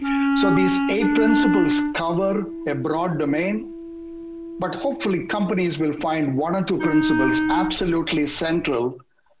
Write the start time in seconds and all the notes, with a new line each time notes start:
0.00 C#4
0.97 D4
1.94 E4
6.77 D#4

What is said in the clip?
So these eight principles cover a broad domain, but hopefully companies will find one or two principles absolutely central